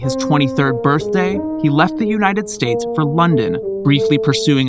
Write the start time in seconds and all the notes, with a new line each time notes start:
0.02 C4
0.66 A#3
0.99 G#3
1.33 D#4
1.99 G#3
2.63 A#3
3.29 A3
3.62 G3
3.95 A3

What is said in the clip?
his 23rd birthday, he left the United States for London, briefly pursuing